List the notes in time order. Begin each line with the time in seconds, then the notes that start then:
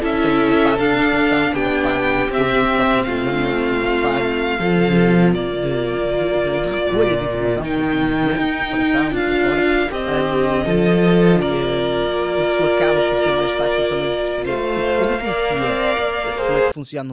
0.00 C#4 E4 A4 E5
0.78 D4 F5
1.52 B3 G4 G5
2.29 C4 E5
3.02 A3 F4 F5
4.59 F3 F4 A4
5.33 A#3 A#4 D5
6.88 A#2
7.59 D#3 D#4 G5
8.37 D#4
9.11 D4 F4 F5
9.90 C4 G4 D#5
10.65 F3 F4 A4
11.40 A#3 A#4 D5
14.45 A3 C5 F5
15.18 A#3 A#4
15.25 D5
15.58 C4
15.97 A#3
16.37 G#4 C5